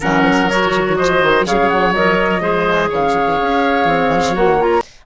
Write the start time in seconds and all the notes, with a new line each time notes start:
0.00 F#3 C#4 A#4 F#5
0.49 F#4 C#5
0.96 F3 C5 D#5
1.22 D#3
1.45 C#3 G#4 C#5 F5
1.69 F#5
1.92 F#3 A#4 D#5
2.40 G#3 G#4 C5
2.89 C#3 C#5 F5
3.41 C#4
3.87 C4
4.33 A#3 F#4 F#5
4.59 F4 A#5